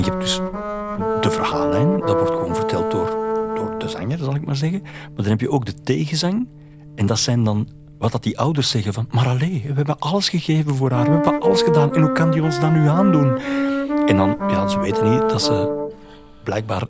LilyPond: \new Staff \with { instrumentName = "bassoon" } { \time 4/4 \tempo 4 = 121 fis4 gis4 a4 d4 | e4 a2. | d1~ | d1~ |
d1~ | d2 d'4 ais4 | c'4 f'4 c'4 cis'4 | d'4 g4 a4 d4 | }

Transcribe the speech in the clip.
je hebt dus de verhaallijn, dat wordt gewoon verteld door, door de zanger, zal ik maar zeggen. Maar dan heb je ook de tegenzang. En dat zijn dan wat dat die ouders zeggen van... Maar allee, we hebben alles gegeven voor haar, we hebben alles gedaan. En hoe kan die ons dat nu aandoen? En dan, ja, ze weten niet dat ze blijkbaar